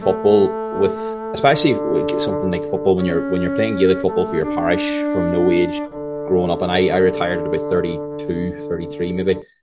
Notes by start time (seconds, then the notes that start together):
0.00 A3
1.49 D3
2.95 C#4
4.06 A3
4.41 D4
5.90 D3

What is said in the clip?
football with, especially something like football when you're, when you're playing Gaelic football for your parish from no age growing up. And I, I retired at about 32, 33 maybe